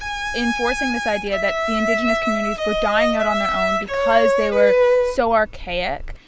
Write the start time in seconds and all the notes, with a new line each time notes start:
0.00 G#5
1.31 E5
2.57 D#5
3.19 E5
3.88 C#5
4.51 B4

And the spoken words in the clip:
enforcing this idea that the indigenous communities were dying out on their own because they were so archaic.